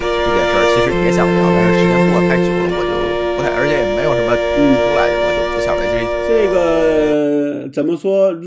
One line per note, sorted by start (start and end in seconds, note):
0.00 0.89 A#3
0.00 7.14 F4
0.00 0.88 A#4
0.00 0.89 D5
0.88 2.69 F3
0.88 2.67 A4
0.88 2.68 C5
2.69 7.14 A#3
2.69 7.14 A#4
2.69 7.14 D5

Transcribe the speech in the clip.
这件事儿，其实也想聊，但是时间过得太久了，我就不太，而且也没有什么点出来，我就不想在这期节目。这个怎么说？